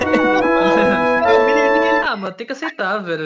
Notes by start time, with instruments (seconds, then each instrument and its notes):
0.00 tuba D#4, trombone F#4, horn B4, trumpet F#5
0.41 trombone E4, tuba E4, trumpet G#5
0.84 tuba B3
1.21 tuba A3, horn C#5, trumpet A5